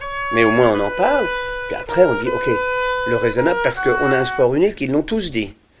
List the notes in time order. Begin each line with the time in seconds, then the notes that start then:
0.00 C#5
0.73 B4
1.87 A#4
2.25 B4
3.36 A#4
3.75 F#4